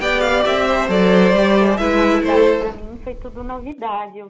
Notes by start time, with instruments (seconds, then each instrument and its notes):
0.00 cello B3, viola G4, violin D5 G5
0.20 violin F5
0.45 cello C4, violin E5
0.66 violin C5
0.88 cello F#3, viola A4, violin D5
1.32 cello G3, viola G4
1.77 cello G#3, viola E4, violin B4 E5
2.21 cello A3, violin C5
2.28 violin A4